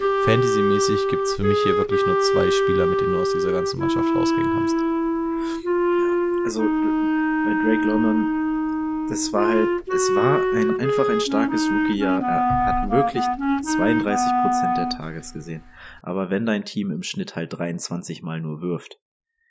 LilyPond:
\new Staff \with { instrumentName = "clarinet" } { \time 4/4 \tempo 4 = 128 g'2. gis'4 | g'1 | e'1 | f'2 dis'2~ |
dis'1 | f'4 fis'2 gis'4 | cis'8 dis'4 cis'8 b4. ais8 | b8 cis'8 dis'4 b2 | }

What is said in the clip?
Fantasy-mäßig gibt's für mich hier wirklich nur zwei Spieler, mit denen du aus dieser ganzen Mannschaft rausgehen kannst. Ja, also bei Drake London, das war halt, es war ein einfach ein starkes Rookie-Jahr. Er hat wirklich 32 Prozent der Targets gesehen. Aber wenn dein Team im Schnitt halt 23 mal nur wirft,